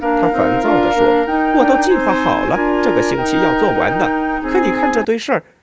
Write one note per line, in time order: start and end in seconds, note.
0.00 0.32 A#3
0.00 0.31 D4
0.00 1.89 A#4
0.00 1.26 F5
0.31 0.64 C4
0.31 0.61 D#4
0.61 0.95 D4
0.61 0.93 F4
0.94 1.26 A#3
0.94 1.26 D4
1.26 1.56 D#4
1.26 2.53 D#4
1.26 1.87 G5
1.56 1.88 D4
1.87 2.55 C4
1.87 2.51 C5
1.87 3.14 G#5
2.51 3.16 D4
2.51 3.16 F4
2.51 4.41 A#4
3.16 4.42 D#4
3.16 5.05 D#4
3.16 4.43 G5
4.42 5.05 C4
4.42 5.05 G#4
4.42 5.05 G#5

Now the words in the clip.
他烦躁地说：“我都计划好了，这个星期要做完的。可你看这堆事儿，